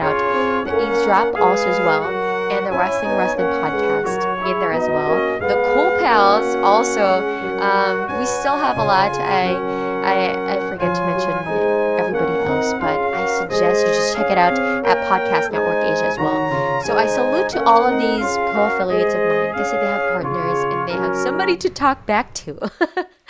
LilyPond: <<
  \new Staff \with { instrumentName = "trumpet" } { \time 4/4 \tempo 4 = 89 cis''4 fis''4 f''4 fis''4 | gis''4 fis''4 cis''4 dis''4 | f''4 fis''2. | gis''2 fis''2 |
gis''2 fis''4 f''4 | dis''4 f''4 g''4 gis''4 | ais''4 gis''4 fis''4 f''4 | dis''4 f''4 cis''4 ais'4 | }
  \new Staff \with { instrumentName = "horn" } { \time 4/4 gis'4 ais'4 b'4 ais'4 | cis''4. b'8 ais'8 gis'8 fis'4 | gis'4 fis'4. gis'8 ais'4 | b'8 cis''16 dis''16 cis''8 gis'8 ais'2 |
cis''4 c''4 ais'4 gis'8 ais'8 | c''4 cis''2 c''4 | cis''4 c''4 ais'4 gis'8 ais'8 | c''4 cis''4 gis'4 fis'4 | }
  \new Staff \with { instrumentName = "trombone" } { \time 4/4 f'4 cis'4 gis'4 fis'4 | e'8 dis'8 cis'4 fis'8 e'8 dis'8 cis'8 | b4 cis'2~ cis'8 fis'8~ | fis'4 f'4 cis'2 |
f'4 dis'4 cis'8 dis'8 f'8 fis'8 | gis'2 ais'4 dis'4 | fis'8 f'8 dis'4 cis'8 dis'8 f'8 fis'8 | gis'2 f'4 cis'4 | }
  \new Staff \with { instrumentName = "tuba" } { \time 4/4 cis'8 c'8 ais4 gis4 fis4 | cis'8 b8 ais8 gis8 fis4 b8 ais8 | gis4 ais4. gis8 fis4 | cis'4 cis4 fis2 |
f8 fis8 gis4 ais8 c'8 cis'4 | gis4 cis'8 c'8 ais4 gis4 | dis8 cis8 gis4 ais8 c'8 cis'4 | gis4 cis'4 cis4 fis4 | }
>>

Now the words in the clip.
out. The Eavesdrop also as well, and the Wrestling Wrestling podcast in there as well. The Cool Pals also. Um, we still have a lot. I I I forget to mention everybody else, but I suggest you just check it out at Podcast Network Asia as well. So I salute to all of these co-affiliates of mine because they have partners and they have somebody to talk back to.